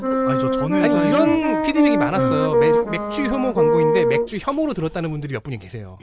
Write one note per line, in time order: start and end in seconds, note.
0.00 0.68 C4
0.68 1.38 D4
1.40 1.74 D#4
1.74 2.09 D4
2.14 2.49 C4
2.50 2.84 A#3
2.84 3.54 G#3
3.54 4.25 A#3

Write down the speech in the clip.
아니 저전 아니 이런 피드백이 많았어요. 맥, 맥주 효모 광고인데 맥주 혐오로 들었다는 분들이 몇 분이 계세요.